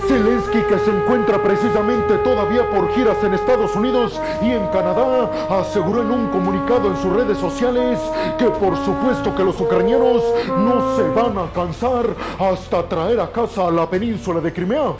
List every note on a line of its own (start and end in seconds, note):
0.00 0.45 G4
0.46 4.10 G#4
4.10 5.91 D#4
5.94 7.74 C#4
7.74 8.62 D#4
8.62 9.53 C#4
9.55 10.45 A#3
10.45 11.36 C4